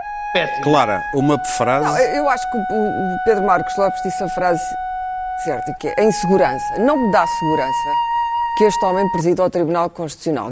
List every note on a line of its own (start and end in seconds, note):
0.00 1.15 G#5
1.15 5.77 F#5
5.80 6.93 G#5
6.93 9.21 A#5